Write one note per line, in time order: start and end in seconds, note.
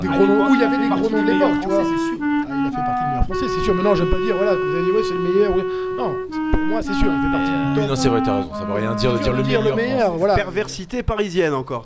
0.00 1.09 C#4
1.09 1.64 D4
1.65 2.17 E4
2.17 2.44 D4
2.46 2.70 C#4
2.70 3.25 B3
3.29 6.28 F#4
6.28 6.82 D#4
6.83 7.92 C#4
7.92 8.46 C4
8.47 10.11 G#3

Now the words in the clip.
des ouais. gros noms. l'époque, Où il y avait des gros noms de l'époque, tu vois. Français, c'est sûr. Ah, il a fait partie de meilleurs Français, c'est sûr. Maintenant, j'aime pas dire, voilà, comme vous avez dit, ouais, c'est le meilleur. oui. Non, pour moi, c'est sûr, il fait Mais, partie euh, du top. non, c'est vrai, t'as raison. Ça veut rien dire de dire le de dire meilleur. le meilleur, français. voilà. Perversité parisienne encore.